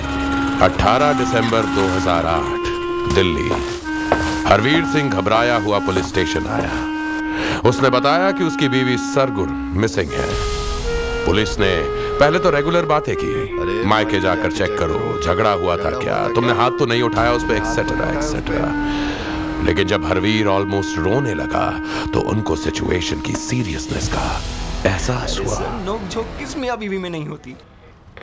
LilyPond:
\new Staff \with { instrumentName = "clarinet" } { \time 4/4 \tempo 4 = 79 cis'4 c'4 cis'4 f'4~ | f'4 dis'4 cis'4 dis'8 cis'8 | dis'8 cis'16 dis'4~ dis'16 cis'2~ | cis'4~ cis'16 gis'4 ais'4 gis'8.~ |
gis'4~ gis'16 g'8 f'8 dis'4 gis'8.~ | gis'4~ gis'16 f'4 dis'4.~ dis'16~ | dis'16 d'4 dis'2~ dis'8.~ | dis'1 | }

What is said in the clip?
18 दिसंबर 2008 दिल्ली। हरवीर सिंह घबराया हुआ पुलिस स्टेशन आया। उसने बताया कि उसकी बीवी सरगुण मिसिंग है। पुलिस ने पहले तो रेगुलर बातें की। मायके जाकर चेक करो झगड़ा हुआ था क्या? तुमने हाथ तो नहीं उठाया उस पर एक्सेट्रा। एक्सेट्रा लेकिन जब हरवीर ऑलमोस्ट रोने लगा तो उनको सिचुएशन की सीरियसनेस का एहसास हुआ। नोक झोंक किस मियाँ बीवी में नहीं होती?